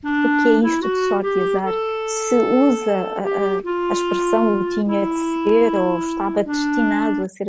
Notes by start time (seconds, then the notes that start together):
0.03 D4
0.62 E4
0.81 F#4
1.21 G4
1.63 A4
3.22 G4
3.63 F4
4.85 E4
6.44 D4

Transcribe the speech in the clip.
o que é isto de sorte e azar? Se usa a, a, a expressão o tinha de ser ou estava destinado a ser